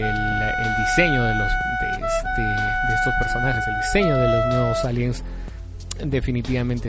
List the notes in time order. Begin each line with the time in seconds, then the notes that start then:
0.00 F#5
2.00 E5
2.23 F#5
3.98 E5